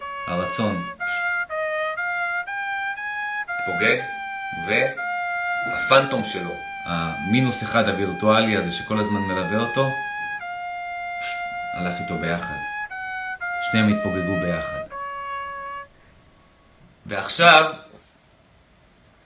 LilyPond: \new Staff \with { instrumentName = "trumpet" } { \time 4/4 \tempo 4 = 121 cis''2 f''4 dis''4 | f''4 g''4 gis''4 f''4 | g''2 f''2 | g''1~ |
g''2 ais''4 gis''4~ | gis''4 f''2.~ | f''4 gis''4 fis''4 f''4 | dis''2 cis''2 | }